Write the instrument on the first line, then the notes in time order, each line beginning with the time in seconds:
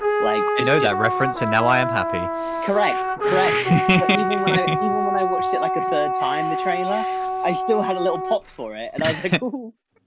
trombone
0.00 G#4
0.90 F#4
1.35 E4
2.73 F#4
3.20 G#4
3.64 F#4